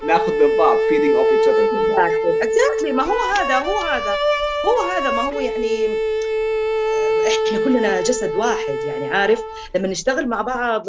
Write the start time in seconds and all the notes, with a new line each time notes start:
0.00 A4
3.06 B4
3.36 C#5
3.63 D5
4.75 C#5
5.32 A4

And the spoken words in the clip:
ناخذ من بعض feeding off each other كنا exactly ما هو هذا هو هذا هو هذا ما هو يعني إحنا كلنا جسد واحد يعني عارف لما نشتغل مع بعض